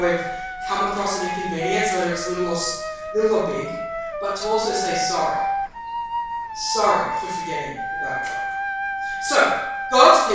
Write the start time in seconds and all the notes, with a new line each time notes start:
0.00 F#5
1.05 G#5
1.58 F#5
2.08 D#5
3.63 E5
4.11 D5
4.40 E5
4.65 F#5
5.15 G5
5.73 A#5
6.47 A5
7.75 G5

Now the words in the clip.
we've come across an inconvenience, whether it's little or, little or big, but to also say sorry. Sorry for forgetting about God. So, God's